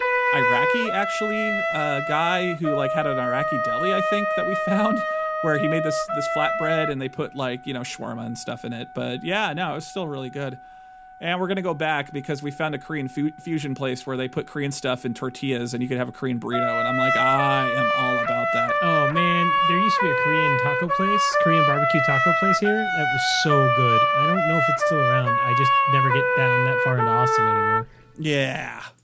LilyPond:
\new Staff \with { instrumentName = "trumpet" } { \time 4/4 \tempo 4 = 69 b'4 e''2 dis''4~ | dis''2. e''4 | fis''1~ | fis''1~ |
fis''2. e''4 | d''4 e''8 d''8 cis''4 b'4 | cis''8 d''8 e''4 fis''4 d''4 | e''8 d''8 cis''4 b'4 a'4 | }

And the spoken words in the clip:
Iraqi actually uh, guy who like had an Iraqi deli, I think, that we found where he made this this flatbread and they put like you know shawarma and stuff in it. But yeah, no, it was still really good. And we're gonna go back because we found a Korean fu- fusion place where they put Korean stuff in tortillas, and you could have a Korean burrito. And I'm like, I am all about that. Oh man, there used to be a Korean taco place, Korean barbecue taco place here that was so good. I don't know if it's still around. I just never get down that far into Austin anymore. Yeah,